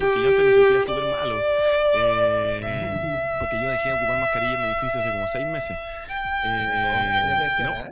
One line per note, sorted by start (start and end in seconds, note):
0.00 0.85 G4
0.87 2.61 D5
2.61 6.08 E5
6.08 7.82 G5